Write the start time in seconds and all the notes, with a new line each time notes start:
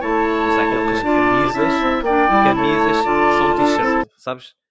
0.00 A3 E4 C#5 A5
1.02 D4 F4 D5
1.52 C#4 E4 E5
1.80 C4
2.01 A#3 D5 G5
2.08 D4
2.27 G3 E4
2.54 A3 C#5 A5
3.03 D3 F4 D5
3.56 D4 A4
3.80 C4 E4